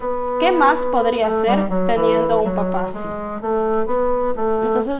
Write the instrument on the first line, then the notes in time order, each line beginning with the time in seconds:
bassoon
0.00 B3
1.22 A3
1.46 G3
1.69 F#3
1.94 E3
2.43 F#3
2.93 G#3
3.41 A3
3.86 B3
4.35 A3